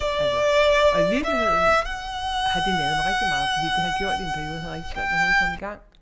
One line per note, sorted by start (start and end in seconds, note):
0.00 1.22 D5
1.24 1.84 E5
1.84 4.94 F#5
4.94 5.56 G5